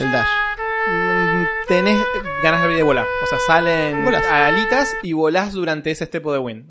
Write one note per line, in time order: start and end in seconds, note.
0.01 0.57 G#4
0.57 1.67 A4
1.67 2.23 B4
2.24 2.79 C#5
2.79 3.91 B4
3.91 5.03 A4